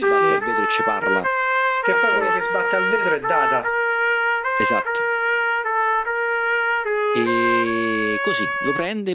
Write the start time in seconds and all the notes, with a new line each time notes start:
0.02 G4
0.40 A4
1.01 A#4
1.23 C5
1.83 A#4
2.20 A4
2.39 A#4
3.22 A4
3.63 A#4
4.43 C5
4.85 A#4
5.64 A4
6.05 A#4
6.85 G#4
7.26 C5
7.65 C#5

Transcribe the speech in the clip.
sbatte sì. al vetro e ci parla che poi quello che sbatte al vetro è data esatto e così lo prende